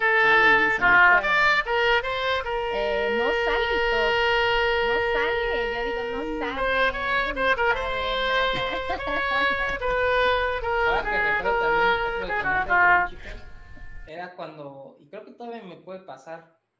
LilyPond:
\new Staff \with { instrumentName = "oboe" } { \time 4/4 \tempo 4 = 147 a'2 f'4 d''4 | ais'4 c''4 ais'2~ | ais'1~ | ais'1 |
c''4 cis''4 c''8 ais'8 c''4~ | c''2 cis''2 | b'2 ais'4 gis'4 | ais'2 gis'8 fis'8 f'4 | }